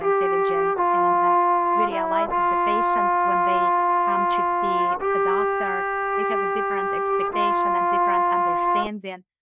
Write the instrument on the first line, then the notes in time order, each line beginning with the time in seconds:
trombone
0.00 G4
0.76 F4
1.90 E4
2.30 F4
5.00 G4
7.32 F4